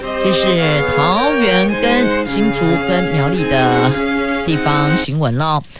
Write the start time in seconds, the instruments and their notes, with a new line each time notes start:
0.00 cello C4, viola G4, violin C5 D#5
0.57 cello B3, viola G#4, violin C#5 F5
1.12 cello A#3, viola A#4, violin G5
1.69 cello G#3, viola D#4, violin C5 G#5
1.97 violin F#5
2.24 cello C#3, viola C#4, violin G#4 F5
2.81 cello C#4
3.37 cello C4, viola D#4, violin G#5
3.69 violin F#5
3.91 viola C#4, cello C#4, violin F5
4.49 cello C4, viola D#4, violin F#5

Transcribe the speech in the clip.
这是桃园跟新竹跟苗栗的地方新闻了，